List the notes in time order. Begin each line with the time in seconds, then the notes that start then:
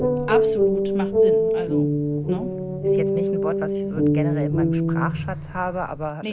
0.00 B3
0.28 A3
0.56 G3
1.12 A3
1.67 D3
2.27 F#3
2.81 G3
3.96 D3
4.53 E3